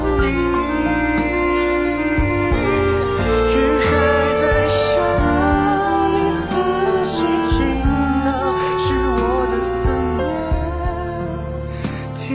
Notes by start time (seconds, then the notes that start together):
0.00 G4
0.32 F4
0.65 D#4
1.28 F4
1.92 D#4
2.26 F4
2.62 G4
3.23 A4
5.17 D4
5.82 E4
6.48 F#4
7.11 E4
7.77 C#4
8.38 F#4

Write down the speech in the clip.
你。雨还在下，你仔细听啊，是我的思念。滴